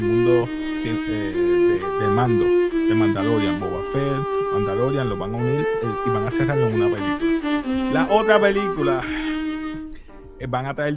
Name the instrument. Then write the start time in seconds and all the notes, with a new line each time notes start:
viola
0.00 F4
0.44 D#4
1.33 F4
1.81 G4
2.25 F4
2.71 E4
3.16 D4
3.59 G4
5.38 A4
5.83 G4
6.31 E4
6.51 A4
6.73 F4
6.98 D4
7.20 E4
7.42 D4
7.63 C4
8.08 A4
8.55 G4
8.78 F4
9.02 D#4